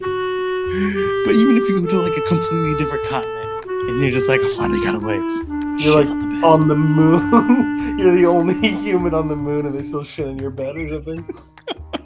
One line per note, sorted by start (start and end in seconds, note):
0.00 0.91 F#4
0.93 1.82 G4
1.82 3.64 A4
3.64 4.09 F#4
4.09 4.55 G4
4.55 4.98 F4
4.98 5.44 E4
5.45 10.00 D4